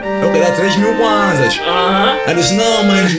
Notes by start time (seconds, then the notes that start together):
0.00 G3 G4 D5 A#5
0.39 F4
0.76 C4 D#4 C5 A5
1.17 D4 F4
1.54 D#4 G4 A#4 G5
1.93 A4 C5
2.31 A#3 A#4 D5 F5
2.67 G#4